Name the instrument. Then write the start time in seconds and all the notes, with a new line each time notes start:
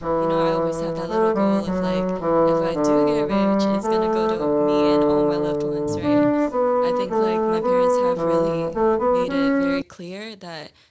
bassoon
0.01 E3
1.08 A3
1.34 G3
1.66 F#3
2.19 E3
2.73 D3
3.28 G3
3.82 A3
4.37 D3
6.01 D4
6.50 B3
7.09 A3
7.61 B3
8.15 E3
8.74 A3
8.98 B3
9.27 C#4